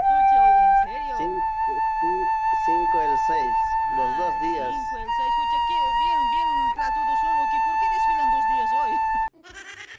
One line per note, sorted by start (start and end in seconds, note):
0.00 0.84 G5
0.84 5.06 A5
5.06 6.75 A#5
6.76 9.28 A5